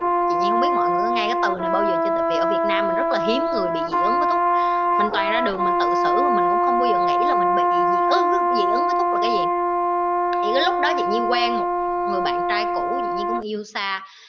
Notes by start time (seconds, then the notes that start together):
0.00 F4
1.58 E4
3.91 F4
5.14 E4
5.53 F4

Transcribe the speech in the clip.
Chị nhi không biết mọi người có nghe cái từ này bao giờ chưa? Tại vì ở việt nam mình rất là hiếm người bị dị ứng với thuốc. Mình toàn ra đường mình tự xử và mình cũng không bao giờ nghĩ là mình bị dị ứng dị ứng với thuốc là cái gì. Thì cái lúc đó chị nhi quen một người bạn trai cũ chị nhi cũng yêu xa